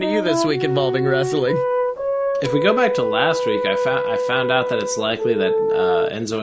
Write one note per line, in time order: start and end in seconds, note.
0.00 0.24 D#4
0.25 0.49 E4
0.49 1.46 F#4
1.46 1.95 B4
1.96 2.43 C#5
2.43 5.13 B4
5.17 6.12 A4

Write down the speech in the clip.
to you this week involving wrestling? If we go back to last week, I found I found out that it's likely that uh, Enzo